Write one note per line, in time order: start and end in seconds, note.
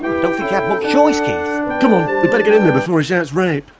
0.00 0.40 E4
0.00 0.40 G4
0.00 0.39 B4
0.00 0.83 G5
0.39 0.82 C#4
0.39 0.81 E4
0.39 1.62 A4
0.82 2.86 D4
0.82 1.66 D4
0.82 1.65 F#5
1.63 1.86 B3
1.63 2.04 B4
1.63 2.07 G5
1.86 2.06 A3
2.06 2.86 G3
2.06 2.47 C5
2.06 2.48 A5
2.48 2.86 B4
2.48 2.86 G5